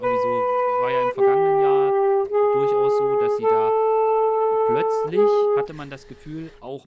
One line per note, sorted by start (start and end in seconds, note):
0.00 1.13 B4
1.14 2.27 G4
2.28 3.40 G#4
3.40 5.09 A4
5.11 5.68 G#4